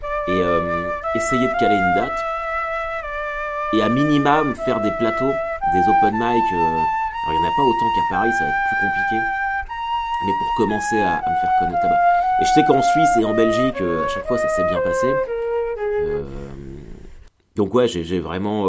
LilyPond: \new Staff \with { instrumentName = "flute" } { \time 4/4 \tempo 4 = 118 d''2 e''4 f''4 | e''2 d''2~ | d''4 e''2 g''4 | a''2 ais''2 |
g''2. ais''4~ | ais''4 gis''4 fis''4 f''4 | fis''4 f''4 dis''4 cis''4 | dis''4 c''4 ais'4 gis'4 | }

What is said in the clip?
et euh, essayer de caler une date, et à minimum faire des plateaux, des open mic. alors, il n'y en a pas autant qu'à Paris, ça va être plus compliqué. Mais pour commencer à, me faire connaître là-bas. Et je sais qu'en Suisse et en Belgique, à chaque fois, ça s'est bien passé. Euh, donc ouais, j'ai vraiment...